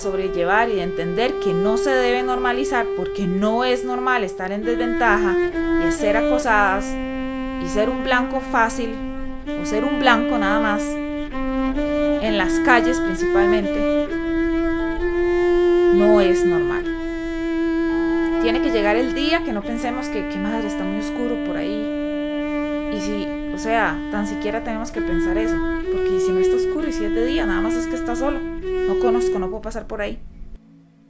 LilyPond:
\new Staff \with { instrumentName = "viola" } { \time 4/4 \tempo 4 = 65 g'1~ | g'4 e'8 f'8 e'8 d'8 c'4~ | c'2~ c'16 d'4.~ d'16~ | d'16 c'8 d'8 e'4 f'8 d'8 e'8.~ |
e'16 f'2 e'4.~ e'16~ | e'4~ e'16 d'2~ d'8.~ | d'2. e'4 | fis'4 e'2 fis'4 | }